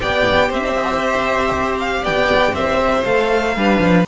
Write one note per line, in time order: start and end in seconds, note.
0.00 0.50 B3
0.00 3.05 G4
0.00 0.47 D5
0.00 0.51 G5
0.47 2.02 C4
0.47 2.00 C5
0.47 1.79 E5
1.79 2.04 F5
2.01 2.52 B3
2.01 2.52 D5
2.01 2.54 G5
2.52 3.03 C4
2.52 3.56 C5
2.52 3.04 E5
3.04 3.56 A3
3.04 3.55 A4
3.04 4.05 F5
3.56 3.80 G3
3.56 4.05 D4
3.56 4.05 B4
3.80 4.05 F3